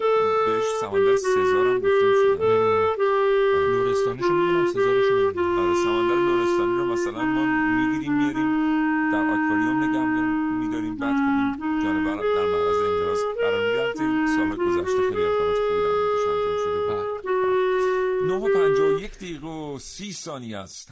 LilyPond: \new Staff \with { instrumentName = "clarinet" } { \time 4/4 \tempo 4 = 101 a'4. g'8 fis'4 g'4 | a'4 g'2 f'4 | g'4 f'2. | dis'4. d'8 dis'2~ |
dis'2~ dis'8 cis'4 dis'8~ | dis'8 gis'2 ais'4 dis'8~ | dis'8 f'8 fis'8 gis'2~ gis'8~ | gis'4 fis'2 g'4 | }